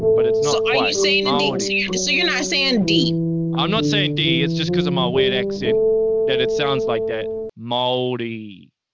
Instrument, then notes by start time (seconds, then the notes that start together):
tuba
0.00 A3
0.93 G3
1.87 F#3
2.82 E3
3.75 D3
4.21 E3
4.66 F3
5.13 G3
5.64 A3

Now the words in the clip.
but it's not so are you saying a D? So you're, so you're not saying D. I'm not saying D. It's just because of my weird accent that it sounds like that. Moldy.